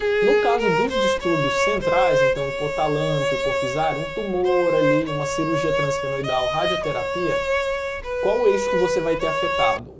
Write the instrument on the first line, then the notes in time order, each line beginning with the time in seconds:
violin
0.00 G#4
0.58 A#4
0.89 C5
1.20 C#5
1.81 C5
2.35 C#5
4.44 C5
5.06 C#5
6.23 D#5
6.83 C#5
8.03 B4
9.19 C#5